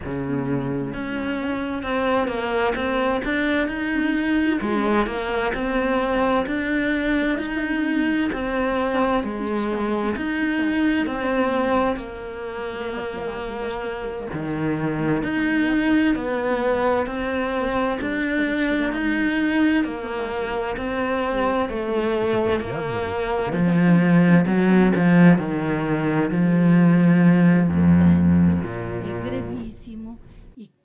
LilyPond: \new Staff \with { instrumentName = "cello" } { \time 4/4 \tempo 4 = 65 cis4 cis'4 c'8 ais8 c'8 d'8 | dis'4 gis8 ais8 c'4 d'4 | dis'4 c'4 gis4 dis'4 | c'4 ais2~ ais8 dis8~ |
dis8 dis'4 b4 c'4 d'8~ | d'8 dis'4 ais4 c'4 a8~ | a8 ais4 f4 fis8 f8 dis8~ | dis8 f4. f,4 ais,4 | }